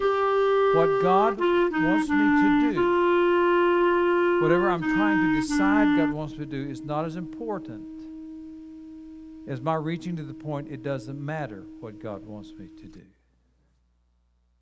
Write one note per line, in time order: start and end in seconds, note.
0.00 1.36 G4
1.38 1.70 F4
1.70 2.04 D#4
2.06 2.73 D4
2.73 4.78 F4
4.78 5.46 D#4
5.46 6.13 D4
6.13 12.95 D#4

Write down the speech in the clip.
What God wants me to do Whatever I'm trying to decide God wants me to do is not as important as my reaching to the point it doesn't matter what God wants me to do.